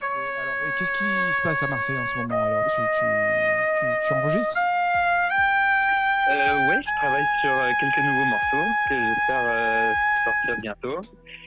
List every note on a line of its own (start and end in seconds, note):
0.01 2.29 C#5
2.30 4.54 D#5
4.54 5.30 F5
5.30 6.81 G5
6.85 10.63 G#5